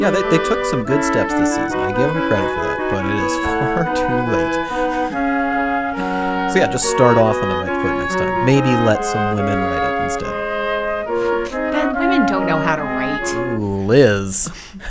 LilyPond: <<
  \new Staff \with { instrumentName = "flute" } { \time 4/4 \tempo 4 = 141 d''2 e''4 fis''4~ | fis''4 gis''2. | fis''2 gis''4 fis''4 | f''2 fis''2 |
ais''4 gis''2 ais''4 | gis''4 fis''4 f''2 | dis''2 cis''4 dis''4 | f''4 dis''2 cis''4 | }
  \new Staff \with { instrumentName = "oboe" } { \time 4/4 b'2 a'2 | b'2. cis''4~ | cis''4 b'2. | gis'2 ais'2 |
cis''4 dis''4 cis''2 | dis''4 c''4 cis''2 | c''2 ais'4 gis'8 fis'8 | f'4 ais'4 gis'2 | }
  \new Staff \with { instrumentName = "clarinet" } { \time 4/4 g'2 e'4 d'8 e'8 | fis'8 dis'8 e'8 fis'8 gis'8 fis'8 e'4~ | e'4 dis'4 e'4 dis'4 | cis'1 |
fis'2 f'4 fis'8 f'8 | dis'4 gis'2.~ | gis'2 f'4 dis'4 | cis'2 c'4 f'4 | }
  \new Staff \with { instrumentName = "bassoon" } { \time 4/4 g8 a8 b4 cis'4 d'4 | dis'8 b8 cis'8 dis'8 e'8 dis'8 cis'8 b8 | a4 b4 e4 b4 | cis'4 cis4 fis2 |
ais4 b4 cis'4 fis4 | c'4 gis4 cis'4 cis4 | gis2 ais4 c'4 | cis'4 fis4 gis4 cis4 | }
>>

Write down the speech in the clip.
Yeah, they, they took some good steps this season. I give them credit for that, but it is far too late. so yeah, just start off on the right foot next time. Maybe let some women write it instead. Ben, women don't know how to write. Ooh, Liz.